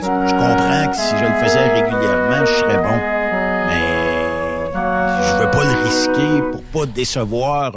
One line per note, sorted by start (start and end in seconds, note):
0.00 0.94 F#3
0.00 0.96 C#4
0.00 0.95 A#4
0.00 0.97 F#5
0.96 1.42 G#3
0.96 4.70 B3
0.96 1.88 G#4
0.96 1.90 E5
1.42 1.89 A#3
1.88 2.36 B3
1.88 2.81 F#4
1.88 3.78 D#5
2.38 2.83 A#3
2.81 3.30 G#3
2.81 4.69 G#4
3.30 3.75 F#3
3.75 4.69 E3
3.75 5.15 C#5
4.70 5.64 F#3
4.70 5.63 A#3
4.70 6.61 F#4
5.15 6.56 B4
5.63 6.58 B2
5.63 6.57 D#4